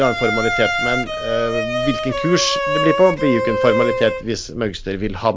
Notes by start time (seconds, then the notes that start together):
0.00 F5
1.06 D#5
2.11 C#5
3.17 C5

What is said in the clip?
da en formalitet. Men eh, hvilken kurs det blir på, blir jo ikke en formalitet hvis Møgster vil ha